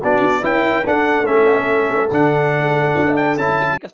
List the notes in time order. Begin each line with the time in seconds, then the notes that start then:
0.00 B3 D4 F#4 D5
0.42 C#4 E4 G5
0.83 D4 A4 F#5
1.25 A3 C#4 E5
2.10 D3 D4 F#5
2.96 D4
3.16 G5
3.37 C#4 E4 A5